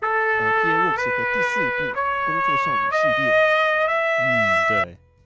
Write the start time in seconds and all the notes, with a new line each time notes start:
0.02 A4
0.97 B4
1.94 C#5
2.91 D#5
3.87 E5